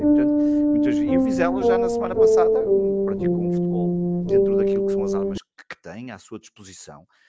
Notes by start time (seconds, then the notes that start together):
0.00 D4
1.08 C4
1.60 A#3
2.15 A3
2.65 G3
3.19 F3
4.28 G3